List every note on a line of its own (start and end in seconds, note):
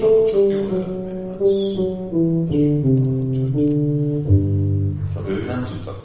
0.00 0.32 A3
0.32 0.68 G3
0.69 1.39 F#3
1.39 1.75 G3
1.76 2.11 F#3
2.11 2.47 E3
2.50 2.82 D3
2.82 3.53 C3
3.53 4.24 D3
4.27 4.98 G2